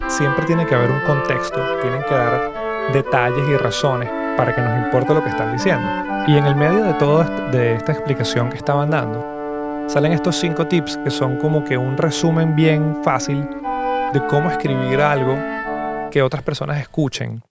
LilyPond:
<<
  \new Staff \with { instrumentName = "flute" } { \time 4/4 \tempo 4 = 119 c''2 d''4 e''4 | f''4 e''4 d''2 | e''4 fis''4 g''4 a''4 | g''4 fis''4 e''2~ |
e''4 fis''2.~ | fis''1~ | fis''2. g''4 | fis''4 e''2 fis''4 | }
  \new Staff \with { instrumentName = "oboe" } { \time 4/4 g'4 a'2 b'8 cis''8 | d''4 cis''4 b'2 | a'2 b'4 c''4 | b'8 cis''8 d''8 cis''8 b'4 a'4~ |
a'1~ | a'1~ | a'2. b'4 | fis'4 b'4 a'2 | }
  \new Staff \with { instrumentName = "clarinet" } { \time 4/4 e'2 f'4 g'4 | a'4. g'8 fis'4 g'8 fis'8 | e'4 d'2.~ | d'1 |
cis'4 d'2.~ | d'1~ | d'1~ | d'2 cis'4 a4 | }
  \new Staff \with { instrumentName = "bassoon" } { \time 4/4 c'8 b8 a8 g8 f4 e4 | d4 a4 b2 | cis'4 d'8 cis'8 b8 a8 g8 fis8 | g8 a8 b8 a8 g4 a4~ |
a4 d2.~ | d1~ | d4 d'4 cis'4 b4 | a4 g4 a4 d4 | }
>>